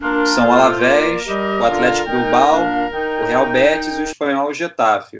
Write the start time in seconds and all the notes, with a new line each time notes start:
0.00 A#3 D4 F4 A#4
0.40 A3 F4 C5
0.81 A#3 A#4 D5
1.24 G3 G4 D#5
1.63 D3 F4 F5
2.05 D#3 D#4 G5
2.48 A#2 D4 F5
2.91 D#3 D#4 G5